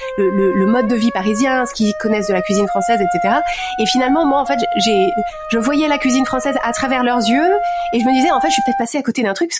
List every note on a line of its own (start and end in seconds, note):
0.00 0.86 C5
0.86 1.74 C#5
1.79 2.66 D#5
2.66 3.54 F5
3.55 4.43 F#5
4.43 5.31 F5
5.31 7.07 D#5
7.07 7.96 F5
7.97 8.82 G5